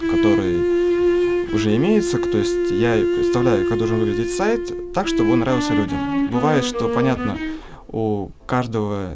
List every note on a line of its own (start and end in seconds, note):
0.00 0.42 E4
0.42 1.47 F4
1.48 1.67 E4
1.67 5.03 F4
5.04 5.46 E4
5.48 5.88 D4
5.88 6.30 C#4
6.33 6.73 B3
6.73 7.15 A#3
7.16 7.34 B3
7.34 7.55 D#4